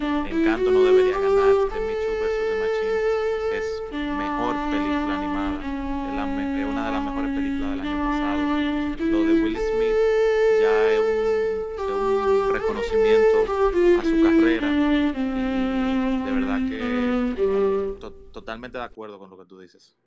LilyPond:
\new Staff \with { instrumentName = "viola" } { \time 4/4 \tempo 4 = 107 d'8 e'8 fis'4 g'4 a'4~ | a'2. d'4~ | d'2 cis'2~ | cis'2 d'2 |
e'4 a'2.~ | a'4 g'4. a'16 ais'16 a'4 | g'8 f'8 e'4 d'4 c'4~ | c'2 b4 g4 | }